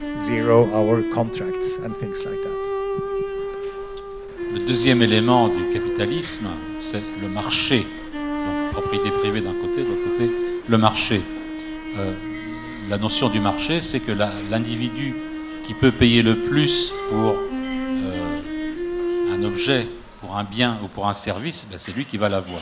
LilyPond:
\new Staff \with { instrumentName = "viola" } { \time 4/4 \tempo 4 = 96 d'4 e'4 fis'4 g'4~ | g'2. f'4~ | f'2 dis'2~ | dis'4 d'4 g'4 f'4~ |
f'4 dis'2.~ | dis'4 d'4 dis'2~ | dis'2 f'4 g'4 | c'4 d'8 dis'8 f'2 | }